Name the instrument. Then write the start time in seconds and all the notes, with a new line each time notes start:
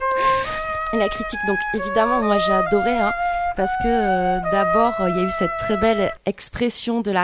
flute
0.00 C5
0.44 D#5
1.31 G#5
1.77 C#5
2.21 D#5
2.66 F5
3.56 F#5
4.43 D#5
4.83 E5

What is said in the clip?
La critique, donc évidemment, moi j'ai adoré, hein, parce que euh, d'abord, euh, il y a eu cette très belle expression de la